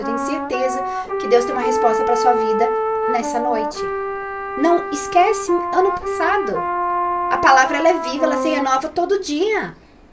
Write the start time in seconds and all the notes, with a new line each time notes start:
0.00 C#4
0.51 F#4
1.09 G4
1.61 A4
3.20 D4
3.74 G4
5.47 F4
6.02 G4
6.54 F4
7.62 E4
8.16 C4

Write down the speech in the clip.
Eu tenho certeza que Deus tem uma resposta para sua vida nessa noite. Não esquece ano passado. A palavra ela é viva, ela se renova todo dia.